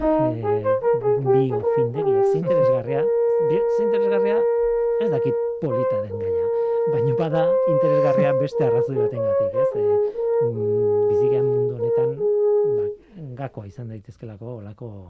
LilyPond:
\new Staff \with { instrumentName = "horn" } { \time 4/4 \tempo 4 = 148 dis'4 gis'8 c''8 ais'8 gis'8 g'8. gis'16 | ais'8. gis'16 g'4 c''4 ais'4~ | ais'1~ | ais'2 c''4 ais'4~ |
ais'2 c''2~ | c''4 ais'4 gis'8 cis''4 c''8 | gis'4 ais'4 gis'2~ | gis'4 ais'4 gis'2 | }